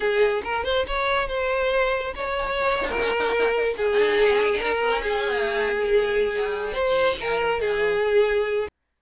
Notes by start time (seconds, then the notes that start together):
0.00 G#4
0.44 A#4
0.64 C5
0.87 C#5
1.28 C5
2.15 C#5
2.89 A#4
3.77 G#4
4.59 A#4
5.03 G#4
6.72 C5
7.20 A#4
7.60 G#4